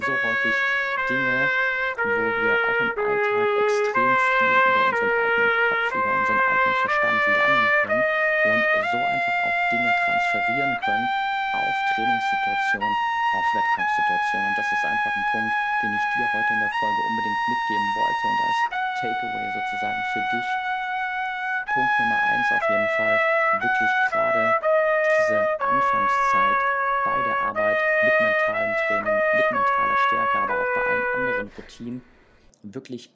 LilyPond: \new Staff \with { instrumentName = "trumpet" } { \time 4/4 \tempo 4 = 61 cis''4 c''4 ais'4 gis'4 | c''4 ais'4 c''4 d''4 | dis''4 f''2 g''4~ | g''4 ais''4 gis''2~ |
gis''4 ais''2 fis''4~ | fis''2 gis''4 e''4 | fis''8 e''8 dis''4 cis''2 | dis''4 e''8 dis''8 cis''4 b'4 | }